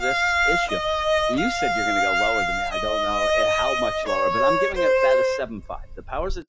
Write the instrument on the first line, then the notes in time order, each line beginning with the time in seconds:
violin
0.00 F5
0.68 D#5
1.37 F5
2.71 D#5
4.06 C#5
4.75 C5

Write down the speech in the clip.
this issue, you said you're going to go lower than me. I don't know uh, how much lower, but I'm giving it that a seven five. The powers of